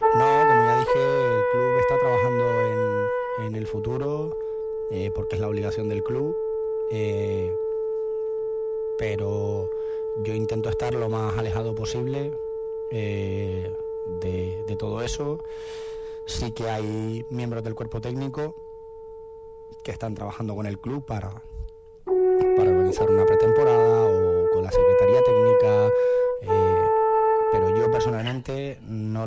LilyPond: \new Staff \with { instrumentName = "horn" } { \time 4/4 \tempo 4 = 68 a'4 b'2. | a'1~ | a'1~ | a'1~ |
a'1~ | a'1~ | a'4 fis'4 a'2 | b'2 a'2 | }